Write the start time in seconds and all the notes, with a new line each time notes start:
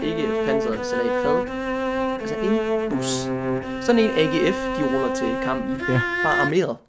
0.00 A3
0.76 B3
1.47 C4
2.19 A3
2.90 C3
3.62 C4
5.79 F4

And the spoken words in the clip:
ikke pansret salatfad. Altså en bus. Sådan en AGF, de ruller til kamp i. Ja. Bare armeret.